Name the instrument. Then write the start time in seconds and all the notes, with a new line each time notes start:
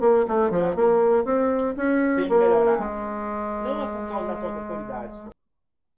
bassoon
0.00 A#3
0.28 A3
0.50 F3
0.75 A#3
1.24 C4
1.76 C#4
2.29 A#3
2.78 G#3